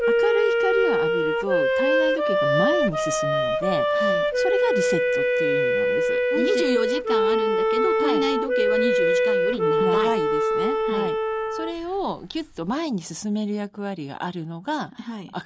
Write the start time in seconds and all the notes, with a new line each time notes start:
0.00 A#4
1.46 C5
2.17 D5
2.91 D#5
3.60 D5
4.32 B4
7.04 A4
8.47 B4
9.57 A4